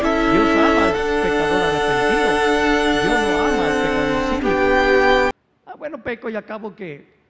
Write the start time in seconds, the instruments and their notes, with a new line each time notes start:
0.00 cello C#4, viola E4, violin A4 E5
0.94 cello D4, viola D4, violin F#5
3.48 cello C4
4.41 cello B3, violin G4 G5